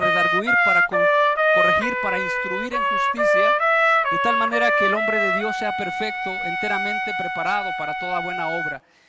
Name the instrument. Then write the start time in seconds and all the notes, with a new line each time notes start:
trumpet
0.00 D#5
0.45 F5
0.91 D5
1.36 D#5
1.81 B4
2.71 C#5
3.17 D5
3.59 E5
4.04 C#5
4.51 D5
4.95 E5
5.40 F#5